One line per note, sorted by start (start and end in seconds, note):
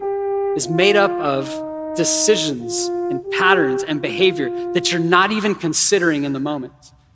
0.00 0.62 G4
0.63 1.28 F4
1.28 2.57 D#4
2.58 3.23 F4
3.23 3.87 G4
3.88 5.17 F4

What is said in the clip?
is made up of decisions and patterns and behavior that you're not even considering in the moment.